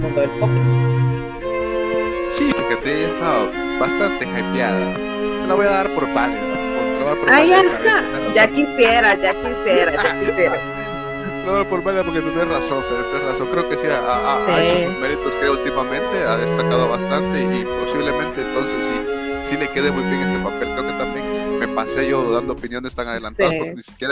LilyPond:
<<
  \new Staff \with { instrumentName = "violin" } { \time 4/4 \tempo 4 = 85 ais'2 c''4 cis''4 | dis''4 f''4 dis''2 | f''2 cis''4 dis''4 | f''4 e''2.~ |
e''4 gis''4 fis''4 dis''4 | e''4 fis''8 e''8 dis''4 cis''4~ | cis''4 dis''4 fis''4 f''4 | fis''4 f''4 dis''8 cis''4. | }
  \new Staff \with { instrumentName = "violin" } { \time 4/4 f'2 c''4. ais'8 | gis'8 fis'8 f'4 ais'4 gis'4~ | gis'8 ais'8 c''4 ais'4 gis'4~ | gis'1~ |
gis'4 cis''2 b'4~ | b'4 cis''4. b'4. | ais'4 b'4 gis'2 | ais'4 gis'2. | }
  \new Staff \with { instrumentName = "viola" } { \time 4/4 cis'2 f'2 | dis'4 cis'2 c'4 | cis'4 c'4 f'4 dis'4 | cis'1~ |
cis'4 e'4 fis'2 | gis'4 fis'4. gis'16 a'16 gis'4 | fis'2 dis'4 cis'4~ | cis'2 c'4 f'4 | }
  \new Staff \with { instrumentName = "cello" } { \time 4/4 ais,4 ais4 a4 ais4 | c'4 cis'4 fis4 gis4 | cis'4 a4 ais4 c'4 | cis'2 cis2~ |
cis4 cis'8 b8 ais4 b4 | gis4 ais4 b4 e4 | fis4 b4 c'4 cis'4 | fis4 gis2 cis4 | }
>>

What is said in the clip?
mundo del pop. Sí, fíjate, ella estaba bastante hypeada. Te la voy a dar por válida. Por, te la voy a dar por Ay, ya quisiera, ya quisiera, ya quisiera. te la voy a dar por válida porque tienes razón, pero tienes razón. Creo que sí ha, hecho sus méritos, creo, últimamente. Ha destacado bastante y posiblemente entonces sí sí le quede muy bien este papel. Creo que también me pasé yo dando opiniones tan adelantadas. Sí.